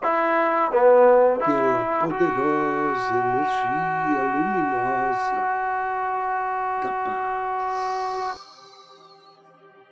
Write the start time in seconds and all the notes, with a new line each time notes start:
0.03 E4
0.71 B3
1.40 E4
2.09 F#4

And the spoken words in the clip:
pela poderosa energia luminosa da paz.